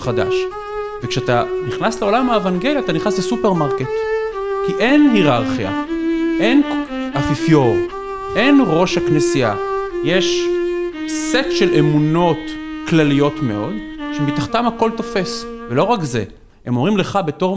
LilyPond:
\new Staff \with { instrumentName = "viola" } { \time 4/4 \tempo 4 = 118 fis'4 gis'4 fis'2 | gis'4 fis'2 g'8 a'8~ | a'8 g'4 d'4 c'8 d'8 e'8~ | e'4 d'8 c'8 d'8 e'8 f'8 g'8~ |
g'4. f'4 g'4 f'8~ | f'4. dis'4 f'4 dis'8~ | dis'2.~ dis'8 d'8~ | d'8 ais2.~ ais8 | }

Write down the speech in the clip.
חדש. וכשאתה נכנס לעולם האוונגליה, אתה נכנס לסופרמרקט. כי אין היררכיה, אין אפיפיור, אין ראש הכנסייה. יש סט של אמונות כלליות מאוד, שמתחתם הכל תופס. ולא רק זה, הם אומרים לך בתור